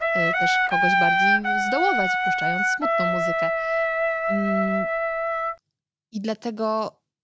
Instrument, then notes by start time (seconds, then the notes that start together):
trumpet
0.00 E5
0.33 F#5
0.70 G5
1.43 F#5
2.81 E5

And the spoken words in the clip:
y, też kogoś bardziej zdołować, puszczając smutną muzykę. Mm, I dlatego